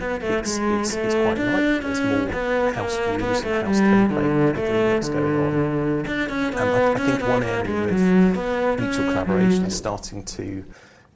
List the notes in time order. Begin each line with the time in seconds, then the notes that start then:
0.00 B3
0.21 A3
0.44 G#3
0.91 A3
1.36 D4
1.82 C#4
2.32 B3
2.74 A#3
3.19 B3
3.43 A3
3.65 G3
4.09 D3
4.56 A3
5.02 D3
6.07 D4
6.29 C#4
6.52 B3
6.97 C#4
7.20 B3
7.42 A#3
7.65 G#3
7.90 F#3
8.35 B3
8.78 C#4
9.25 F#3